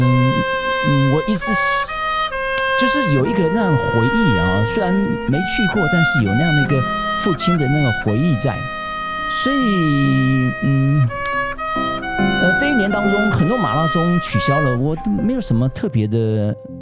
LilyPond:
\new Staff \with { instrumentName = "oboe" } { \time 4/4 \tempo 4 = 130 c''2. cis''4 | dis''4 c''2 ais'4~ | ais'2.~ ais'8 fis''8~ | fis''8 f''4 fis''4 dis''4. |
e''8 fis''4 dis''2~ dis''8~ | dis''1 | cis''4 dis''4 fis''2 | f''4 dis''2 cis''4 | }